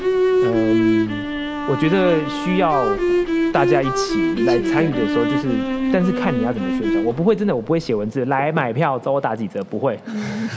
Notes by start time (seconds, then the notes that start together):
0.00 F#4
0.52 E4
1.08 D4
2.70 G4
2.98 F4
3.27 E4
3.55 F4
3.83 G4
4.09 E4
4.37 F4
4.63 E4
4.93 D4
5.44 C4
5.99 B3
6.57 C4
6.82 E4